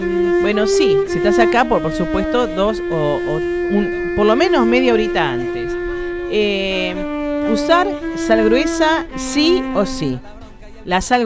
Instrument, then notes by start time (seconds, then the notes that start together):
viola
0.00 F4
0.52 G4
1.08 F4
1.56 D#4
2.66 F4
6.69 D#4
6.94 D4
8.01 E4
9.10 C4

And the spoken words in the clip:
mm, bueno, sí, si estás acá, por, por supuesto, dos o, o un, por lo menos media horita antes. Eh, usar sal gruesa, sí o sí. La sal